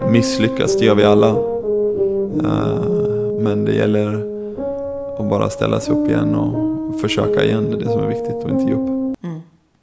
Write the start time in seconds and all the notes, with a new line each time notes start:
0.00 C4
0.65 G3
0.98 G#3
1.32 A#3
1.62 G#3
1.96 G3
2.32 D#3
2.60 G#3
4.57 C#4
5.85 D4
6.53 D#4
7.19 G#3
7.85 A#3
8.48 C4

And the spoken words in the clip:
misslyckas, det gör vi alla. Uh, men det gäller och bara ställa sig upp igen och försöka igen. Det är det som är viktigt och inte ge upp.